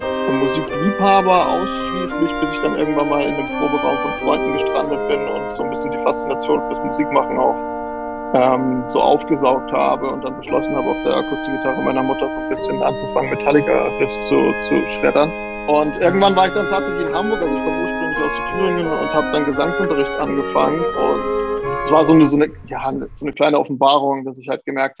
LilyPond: <<
  \new Staff \with { instrumentName = "oboe" } { \time 4/4 \tempo 4 = 86 c''4 d''4 dis''4 f''4 | g''2. f''4~ | f''1~ | f''2. g''4~ |
g''2 ais''4 gis''4~ | gis''2. f''4~ | f''8 fis''8 gis''2 fis''4 | f''8 fis''8 dis''2 cis''4 | }
  \new Staff \with { instrumentName = "viola" } { \time 4/4 g'4 d''4. c''8 ais'4~ | ais'4 d''4 g'4 c''4 | ais'1~ | ais'1~ |
ais'2. c''4~ | c''2. gis'4~ | gis'2 cis''8 c''8 cis''8 dis''8 | gis'4 ais'4 gis'2 | }
  \new Staff \with { instrumentName = "trombone" } { \time 4/4 dis'4 g'2 f'4 | dis'4 d'4 dis'2 | d'1~ | d'2. dis'4~ |
dis'1~ | dis'2. cis'4~ | cis'4 dis'4 f'4 dis'4 | cis'4. c'16 ais16 c'4 f'4 | }
  \new Staff \with { instrumentName = "tuba" } { \time 4/4 c'4 b4 c'4 d'4 | dis'8 d'8 c'8 b8 c'8 ais8 gis4 | ais1~ | ais2. dis'4~ |
dis'2 g4 gis4~ | gis2. cis4 | cis'4 c'4 ais8 gis8 ais8 c'8 | cis'4 fis4 gis4 cis4 | }
>>